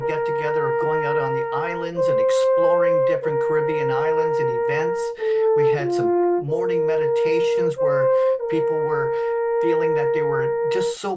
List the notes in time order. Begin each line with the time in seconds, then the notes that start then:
0.00 A#4
1.95 C5
3.22 A#4
5.18 A4
5.79 F4
6.48 A#4
7.76 C5
8.39 A#4